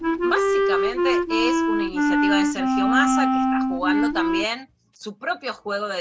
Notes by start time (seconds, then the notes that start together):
0.00 E4
0.18 F4
0.32 G4
0.93 F4
1.26 E4
1.92 D4
2.54 C4
3.81 D4
4.12 E4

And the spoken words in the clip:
Básicamente es una iniciativa de Sergio Massa que está jugando también su propio juego de